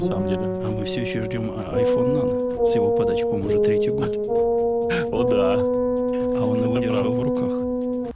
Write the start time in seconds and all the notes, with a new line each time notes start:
0.00 F#3
1.72 B3
2.56 A#3
3.43 G#3
4.28 A#3
5.15 B3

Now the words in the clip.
самом деле. А мы все еще ждем а, iPhone Nano. С его подачи, по-моему, уже третий год. О, да. А он его держал правда. в руках.